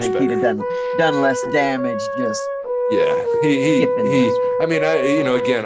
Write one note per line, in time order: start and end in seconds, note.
0.00 0.58 F#4
0.58 1.75 B4
1.75 2.63 C#5
2.65 3.23 B4
3.23 3.53 A#4
3.53 4.70 B4
4.71 5.29 C#5
5.30 5.57 B4